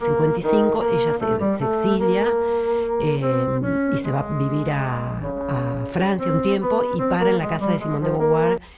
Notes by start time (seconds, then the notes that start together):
0.00 A#3
0.43 D#3
0.79 A#3
1.20 A3
1.39 G3
1.59 A3
1.99 A#3
3.21 C4
3.61 C#4
4.03 G#3
5.20 C#3
6.17 C4
6.61 B3
6.97 C4
7.19 A#3
7.40 G#3
7.59 G3
7.79 G#3
8.01 F3
8.18 A#3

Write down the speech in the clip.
55, ella se, se exilia eh, y se va a vivir a, a Francia un tiempo y para en la casa de Simone de Beauvoir